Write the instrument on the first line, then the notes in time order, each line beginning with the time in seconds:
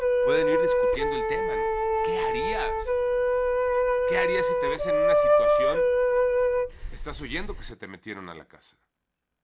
flute
0.00 B4
0.97 A4
2.85 B4
4.78 D5
5.73 B4